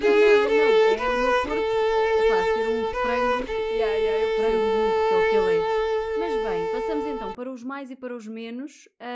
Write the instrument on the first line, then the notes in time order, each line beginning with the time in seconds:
violin
0.01 G#4
0.48 A4
0.97 B4
1.49 A4
2.93 B4
3.47 A4